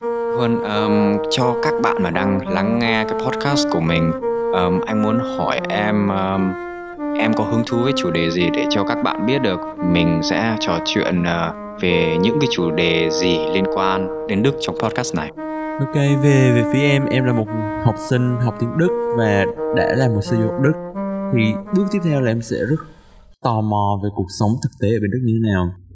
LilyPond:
\new Staff \with { instrumentName = "bassoon" } { \time 4/4 \tempo 4 = 86 ais4 dis4 ais4 c8 g8 | a4 d'8 c'8 ais4 c'4 | f4 f'4 d'4 c'4 | d'4 dis'4 d'4 dis'4 |
gis4 ais4 dis2~ | dis2 dis'4 d'4~ | d'4 dis'4 gis4 ais4 | dis4 f4 g4 gis4 | }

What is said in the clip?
Huân, um, cho các bạn mà đang lắng nghe cái podcast của mình, um, anh muốn hỏi em um, em có hứng thú với chủ đề gì để cho các bạn biết được mình sẽ trò chuyện à, về những cái chủ đề gì liên quan đến Đức trong podcast này. Ok, về về phía em, em là một học sinh học tiếng Đức và đã là một sư du học Đức. Thì bước tiếp theo là em sẽ rất tò mò về cuộc sống thực tế ở bên Đức như thế nào.